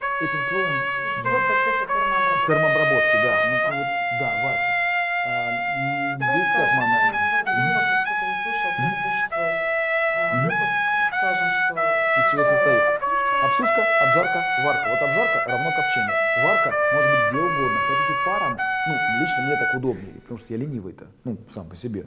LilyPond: \new Staff \with { instrumentName = "trumpet" } { \time 4/4 \tempo 4 = 97 cis''2 c''4 cis''4 | dis''2 f''2~ | f''2 gis''4 a''8 gis''8 | fis''4 gis''2 e''4~ |
e''4 gis''4 fis''4 e''4 | d''4 cis''4 e''4 fis''4 | e''4 fis''4 e''4 d''4 | cis''2 fis''2 | }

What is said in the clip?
этим словом Из всего процесса термообработки. термообработки, да, Да, ну, варки. вот, да, варки. А, Давай здесь скажем, как мама? э, многие, ну, может быть, кто-то не слушал предыдущий твой Мгм. выпуск, скажем, что Из чего состоит? обсушка, Обсушка, обжарка, варка. Вот обжарка равно копчение. Варка может быть где угодно. Хотите паром, ну, лично мне так удобнее, потому что я ленивый-то, ну, сам по себе,